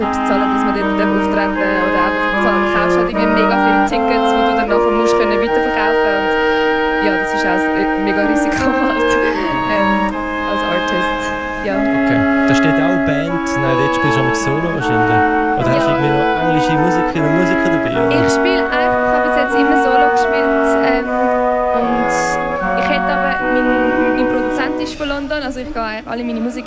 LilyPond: <<
  \new Staff \with { instrumentName = "flute" } { \time 4/4 \tempo 4 = 77 gis'4 ais'4 c''4 d''4 | dis''8 g''8 f''4 d''4 g''4~ | g''2.~ g''8 gis''8 | ais''4 gis''2 e''4~ |
e''4 gis''2 fis''4 | e''8 fis''4. e''2 | dis''4 fis''4 e''4 dis''4 | cis''2 b'2 | }
  \new Staff \with { instrumentName = "oboe" } { \time 4/4 dis'2 gis'2 | ais'4 c''4 ais'2~ | ais'2. c''4 | cis''4 c''2 gis'4~ |
gis'4 cis''2 fis'4 | b'4. a'8 gis'4 fis'4~ | fis'1 | gis'4 fis'2. | }
  \new Staff \with { instrumentName = "clarinet" } { \time 4/4 c'4 dis'2 f'4 | dis'8 d'8 c'4 f'4 dis'4~ | dis'1~ | dis'2. cis'4~ |
cis'4 e'2 dis'4 | e'4 dis'4 e'4 cis'4 | b4 cis'8 b8 cis'4 b4~ | b4 ais4 dis'2 | }
  \new Staff \with { instrumentName = "bassoon" } { \time 4/4 gis4 g4 gis4 g8 f8 | g4 a4 ais4 dis4~ | dis4 dis'4. d'8 c'8 ais8 | gis8 g8 gis2 cis'4~ |
cis'4. b8 a8 gis8 a4 | gis8 a8 b4 cis'4 ais4 | b4 ais2 b4 | e4 fis4 b,2 | }
>>